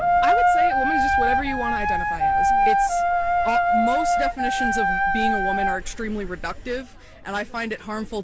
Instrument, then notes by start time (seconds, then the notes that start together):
flute
0.00 F5
0.69 G5
1.45 G#5
2.19 G5
2.88 F5
4.37 G5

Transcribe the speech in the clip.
I would say a woman is just whatever you want to identify as. It's all, most definitions of being a woman are extremely reductive, and I find it harmful